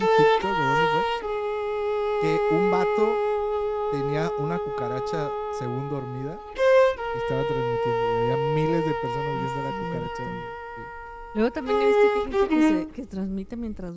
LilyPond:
\new Staff \with { instrumentName = "violin" } { \time 4/4 \tempo 4 = 149 a'4 ais'2 gis'4~ | gis'1~ | gis'1~ | gis'1~ |
gis'16 c''4 ais'2~ ais'8.~ | ais'1~ | ais'1~ | ais'4 gis'4. g'8 dis'4 | }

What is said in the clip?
en TikTok o dónde fue. Que un vato tenía una cucaracha según dormida y estaba transmitiendo. Y había miles de personas Es viendo la cucaracha dormida. Sí. Luego también he visto que hay gente que se que transmite mientras